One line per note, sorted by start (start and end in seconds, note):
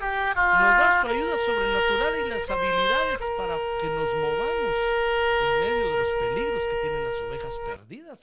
0.00 0.35 G4
0.35 1.05 F4
1.06 2.47 A#4
2.47 3.18 C5
3.19 7.76 A#4